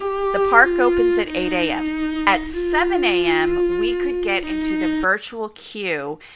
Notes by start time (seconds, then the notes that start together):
0.00 G4
0.63 F4
1.26 D#4
2.53 F4
4.43 D#4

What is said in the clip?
the park opens at 8 a.m at 7 a.m., we could get into the virtual queue